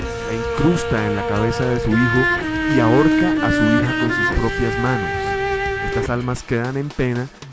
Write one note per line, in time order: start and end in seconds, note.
0.00 1.91 A#3
1.91 2.40 F4
2.41 3.36 D#4
3.36 3.85 D4
3.86 4.09 D#4
4.09 4.34 F4
4.34 6.04 G4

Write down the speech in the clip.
la incrusta en la cabeza de su hijo y ahorca a su hija con sus propias manos. Estas almas quedan en pena